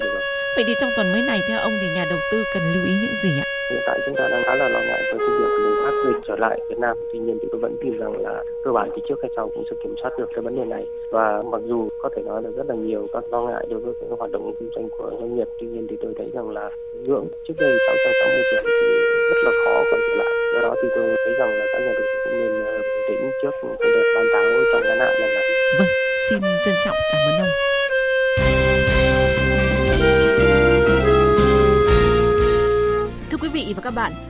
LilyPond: \new Staff \with { instrumentName = "clarinet" } { \time 4/4 \tempo 4 = 58 cis''1 | c''4 gis'4 ais'2~ | ais'1~ | ais'1~ |
ais'4 c''4 ais'2 | c''2. ais'4 | c''4. d''8 dis''8 cis''8 c''4~ | c''4 ais'4 gis'2 | }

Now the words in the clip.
vừa rồi. Vậy thì trong tuần mới này theo ông thì nhà đầu tư cần lưu ý những gì ạ? Hiện tại chúng ta đang khá là lo ngại với cái việc bùng phát dịch trở lại Việt Nam. Tuy nhiên thì tôi vẫn tin rằng là cơ bản thì trước hay sau cũng sẽ kiểm soát được cái vấn đề này. Và mặc dù có thể nói là rất là nhiều các lo ngại đối với cái hoạt động kinh doanh của doanh nghiệp, tuy nhiên thì tôi thấy rằng là ngưỡng trước đây 660 điểm thì rất là khó quay trở lại. Do đó thì tôi thấy rằng là các nhà đầu tư cũng nên ờ, bình tĩnh trước cái đợt bán tháo trong ngắn hạn lần này. Vâng, xin trân trọng cảm ơn ông. Quý vị và các bạn,